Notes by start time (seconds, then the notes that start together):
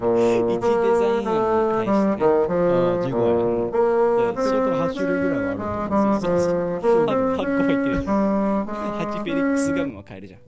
0.00 A#2
0.60 A#3
1.24 A3
1.85 G3
2.18 D#3
2.47 F3
3.09 A#2
3.71 A#3
4.35 C4
4.94 C#4
5.58 G#3
5.89 G3
6.20 F3
6.81 A#3
7.08 C4
7.41 C#4
8.06 G3
8.65 G#3
9.26 C#4